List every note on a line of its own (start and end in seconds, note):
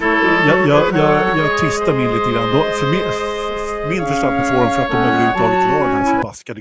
0.00 0.20 A3
0.00 0.43 E4
0.00 0.68 A4
0.00 0.90 C#5
0.23 0.46 G#3
0.45 0.68 F#3
0.45 0.68 F#4
0.70 0.90 F3
0.70 0.92 G#4
0.70 0.92 B4
0.90 1.36 F#3
0.90 1.37 A4
0.90 1.80 C#5
0.90 1.36 F#5
1.36 3.98 G#3
1.36 4.87 G#4
1.36 3.97 D#5
1.80 3.95 C5
3.97 4.88 C#4
3.97 6.13 C#5
3.97 4.88 F5
4.87 5.11 A3
4.87 5.33 C#4
4.87 5.33 F#5
5.11 5.34 G#3
5.33 5.78 F#3
5.33 6.02 F#4
5.33 5.79 A5
5.78 6.23 C#4
5.78 6.23 G#5
6.02 6.23 E4
6.17 6.23 B4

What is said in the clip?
eh, jag, jag, jag, jag twistar min lite grann. Då, för min, min förstappen får de för att de överhuvudtaget la den här förbaskade